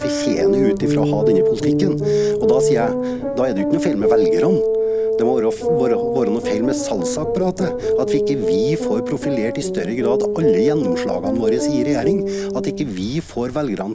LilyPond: \new Staff \with { instrumentName = "tuba" } { \time 4/4 \tempo 4 = 150 d'4 g4 d4 a4 | d4 gis4 a4 b4 | cis'4 d'4 a2~ | a2 ais2 |
b8 d'8 cis'8 b8 ais8 fis8 b8 a8 | gis4 a4 b4 cis'4 | fis4 gis4 a4 b4 | c'8 a8 d'4 g2 | }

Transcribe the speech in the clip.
fortjener ut ifra å ha denne politikken. Og Da sier jeg da er det jo ikke noe feil med velgerne. Det må være, være, noe feil med salgsapparatet. At vi ikke vi får profilert i større grad alle gjennomslagene våre i regjering. At ikke vi får velgerne